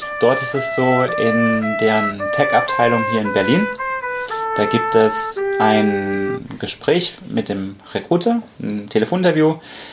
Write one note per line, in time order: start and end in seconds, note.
0.00 0.54 D5
0.54 1.07 E5
1.07 1.61 D5
1.61 2.15 E5
2.19 2.67 D5
2.67 3.21 C5
3.23 3.77 B4
3.78 4.01 C5
4.01 4.28 B4
4.29 5.36 A4
5.36 6.43 G4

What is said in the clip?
Dort ist es so in deren Tech-Abteilung hier in Berlin. Da gibt es ein Gespräch mit dem Recruiter, ein Telefoninterview.